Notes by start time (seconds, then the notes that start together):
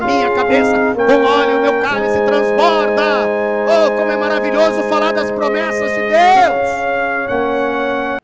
0.00 C#4 F4 G#4 F5
0.47 C4 D#4
0.93 A#3 C#4 A#4 G5
1.90 G#3 D#4 C5 G#5
5.39 G#4 D#5
6.34 C#4 C#5 F5
7.27 A#3 C#4 F#5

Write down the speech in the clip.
minha cabeça com óleo, o meu cálice transborda. Oh, como é maravilhoso falar das promessas de Deus!